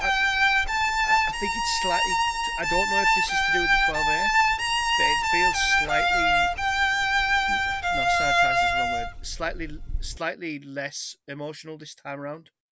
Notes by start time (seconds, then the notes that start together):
0.00 G5
0.67 A5
1.32 A#5
2.62 A5
3.28 G5
3.93 A5
4.58 A#5
5.23 A5
5.53 G5
5.88 F5
6.57 G5
7.82 F5